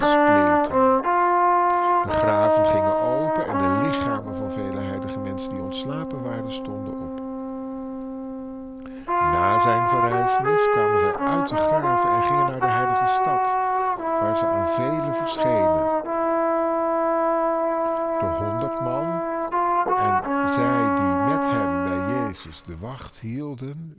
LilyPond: \new Staff \with { instrumentName = "trombone" } { \time 4/4 \tempo 4 = 86 d'4 c'8 f'4. dis'4~ | dis'4 cis'4 c'2~ | c'1~ | c'4 f'4. fis'8 gis'4 |
cis'8 dis'8 f'4 fis'2 | e'2 dis'4 e'4~ | e'1 | f'8 fis'8 cis'2. | }